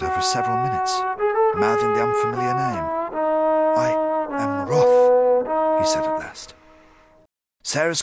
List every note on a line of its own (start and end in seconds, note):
0.00 1.17 F#4
1.18 1.34 G#4
1.34 1.53 A4
1.55 2.33 G#4
2.35 2.72 F#4
2.72 3.11 E4
3.12 4.29 D#4
4.29 4.67 C#4
4.67 5.45 B3
5.45 6.23 D#4